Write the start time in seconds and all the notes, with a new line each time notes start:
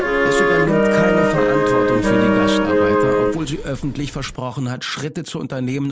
0.00 C#3 F4 G#4 C#5
0.66 G3 D#4 A#4 D#5
1.34 G#3 G#4 C5
2.01 G3 A#4 C#5
2.66 G#3 G#4 C5